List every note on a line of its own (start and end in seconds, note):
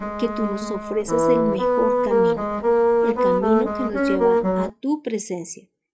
0.00 1.03 G#3
1.07 1.57 E3
1.57 2.08 B3
2.08 2.35 A#3
2.35 2.62 G#3
2.62 3.14 A#3
3.15 3.40 B3
3.40 3.64 A3
3.64 3.90 G#3
3.93 4.18 C#4
4.18 4.42 A#3
4.42 4.68 F#3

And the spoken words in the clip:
que tú nos ofreces el mejor camino, el camino que nos lleva a tu presencia